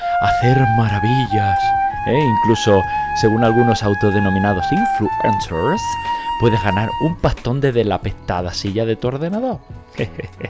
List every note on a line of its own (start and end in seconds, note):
0.00 0.41 F5
0.41 0.83 G5
0.85 1.27 G#5
1.29 1.90 G5
1.90 2.11 G#5
2.12 2.53 A#5
2.53 3.37 G#5
3.37 3.79 G5
3.80 4.58 G#5
4.58 5.00 G5
5.03 5.45 A5
5.51 7.19 A#5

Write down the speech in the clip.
hacer maravillas. ¿Eh? Incluso, según algunos autodenominados influencers, puedes ganar un pastón desde la pestada silla de tu ordenador.